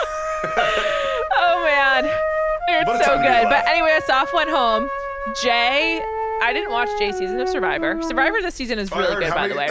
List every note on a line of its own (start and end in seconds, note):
0.00 1.29 D#5
1.30 1.93 C#5
1.93 2.57 D#5
2.59 3.88 F5
3.88 5.80 C#5
5.80 6.44 A4
6.47 7.07 G#4
7.07 7.72 F#4
7.74 8.39 E4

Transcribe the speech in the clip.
oh, man. It's so time to be good. But anyway, Asaf went home. Jay, I didn't watch Jay's season of Survivor. Survivor this season is really good, how by many, the way.